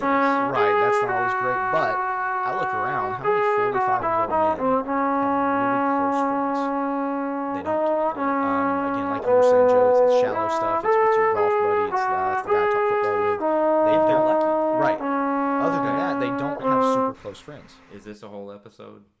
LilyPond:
\new Staff \with { instrumentName = "trombone" } { \time 4/4 \tempo 4 = 112 cis'4 gis'4 fis'2~ | fis'2 gis'4 fis'8 e'8 | dis'8 c'8 cis'2.~ | cis'2~ cis'16 dis'4 cis'8.~ |
cis'4~ cis'16 b2 e'8.~ | e'16 a'4 gis'4 fis'4 gis'8.~ | gis'4 dis'2. | cis'2. c'4 | }